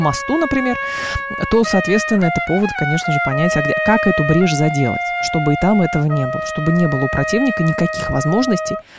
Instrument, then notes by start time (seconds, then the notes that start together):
trumpet
0.00 C#5
1.63 D#5
2.21 F5
2.46 F#5
2.62 G#5
2.75 F#5
3.03 F5
3.30 D#5
4.40 F5
6.09 D#5